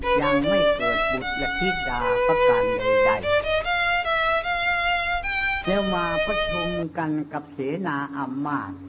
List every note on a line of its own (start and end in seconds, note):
0.03 0.21 B4
0.21 0.41 C#5
0.43 0.79 D5
0.79 1.20 E5
1.21 2.00 F#5
2.00 2.78 B4
2.78 3.18 C5
3.22 3.42 D5
3.43 3.63 D#5
3.64 4.04 F5
4.04 4.43 E5
4.43 5.23 F5
5.23 5.63 G5
5.64 6.83 D#5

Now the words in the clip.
ยังไม่เกิดบุตรและธิดาประการใดๆแล้วมาประชุมกันกับเสนาอามาต